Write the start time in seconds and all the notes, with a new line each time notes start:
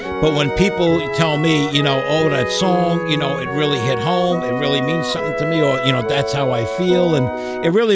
0.00 F#3 C#4 A#4 F#5
0.44 D#4
0.85 C#3 E4 G#4 E5
1.31 F#4 A#4
1.72 G#3 G#4 B4 D#5
2.19 F#3
2.58 E3 C#5
3.41 F#3 F#4 A#4
4.28 B3 B4 D#5
5.16 G#3 E4 E5
6.00 A3 C#5 F#5
6.88 B3 D#4 B4
7.30 F#4